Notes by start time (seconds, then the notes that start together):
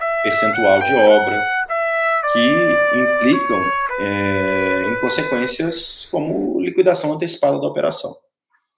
0.00 E5
0.54 F#5
0.80 G5
1.10 F#5
1.68 E5
2.23 D5
3.32 C#5
3.89 B4